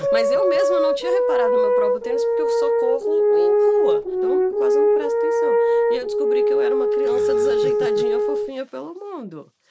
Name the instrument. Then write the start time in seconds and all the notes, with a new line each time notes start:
horn
0.00 C#5
1.00 B4
2.01 A#4
3.00 G#4
4.05 F#4
4.51 G#4
5.00 A#4
6.02 G#4